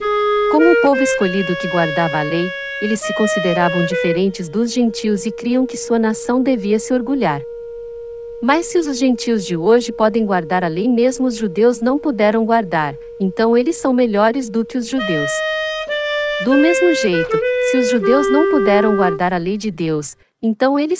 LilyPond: \new Staff \with { instrumentName = "clarinet" } { \time 4/4 \tempo 4 = 100 gis'4 ais'8 c''8 cis''2~ | cis''4 dis''4 cis''8 b'8 ais'4~ | ais'1~ | ais'1~ |
ais'1~ | ais'1~ | ais'4 dis''4. d''4 c''8~ | c''8 b'16 a'16 b'4 g'2 | }